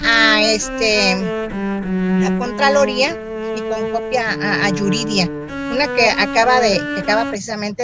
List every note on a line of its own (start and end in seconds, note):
0.00 0.59 D4
0.61 0.91 C4
0.92 1.19 B3
1.19 1.50 A3
1.52 1.82 G3
1.84 2.42 F#3
2.42 3.03 G#3
3.08 4.26 A3
4.26 5.49 D3
5.49 5.79 C#4
5.80 6.11 B3
6.11 6.41 C#4
6.42 6.73 A3
6.74 7.04 D4
7.04 7.35 C#4